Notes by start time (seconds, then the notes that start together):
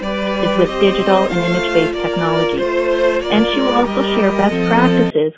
0.00 G3 G4 B4 D5
0.65 C4 C5 D#5
1.28 A3 F4 F5
1.93 A#3 A#4 D5
2.57 A3 C5
3.20 A#3 A#4 D5
3.52 G#3
3.84 G3 G4 D#5
4.48 F3 C4 A4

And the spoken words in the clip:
is with digital and image-based technologies. And she will also share best practices